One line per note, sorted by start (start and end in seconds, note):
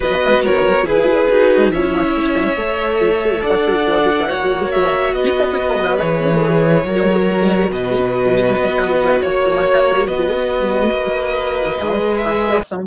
0.00 0.84 B3
0.00 0.84 F#4
0.00 0.42 B4
0.00 0.44 D#5
0.42 0.85 A#4
0.42 0.87 C#5
0.84 1.27 E4
0.84 1.26 G#4
0.84 1.72 G#4
0.84 1.71 B4
1.29 1.73 D#4
1.29 1.72 F#4
1.71 2.56 C#4
1.71 2.57 E4
1.71 3.41 C#5
1.71 3.42 E5
2.56 3.42 A3
2.56 4.26 A4
3.41 4.29 D4
3.41 4.27 D5
3.41 4.71 F#5
4.26 5.12 A#3
4.26 5.97 F#4
4.26 5.14 C#5
4.71 5.14 E5
5.12 5.98 B3
5.12 6.86 B4
5.12 5.99 D#5
5.98 6.84 E3
5.98 6.84 G#4
5.98 7.70 C#5
6.84 7.69 F#3
6.84 11.77 F#4
6.84 7.71 A#4
7.70 8.56 B2
7.70 9.21 B4
7.70 9.21 D#5
8.56 9.21 B3
9.21 10.07 A#3
9.21 10.07 C#5
10.07 10.91 B3
10.07 12.63 B4
10.07 12.17 D#5
10.91 11.76 A#3
11.77 12.63 G#3
11.77 12.63 G#4
12.17 12.60 E5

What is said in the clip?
fez uma partida muito boa, um gol e uma assistência. Isso facilitou a vitória do, do Porta, que complicou o Galaxy no grupo, porque é um grupo que tem LFC, que mesmo sem Carlos Vela conseguiu marcar três gols. Uhum. Enfim, então, a situação